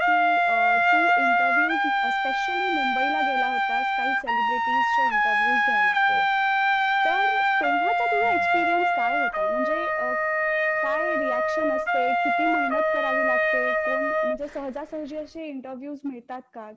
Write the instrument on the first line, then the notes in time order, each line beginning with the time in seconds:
trumpet
0.00 F5
1.69 G5
4.26 A#5
5.11 G#5
5.94 G5
7.63 F5
9.33 D#5
11.86 F5
12.70 D#5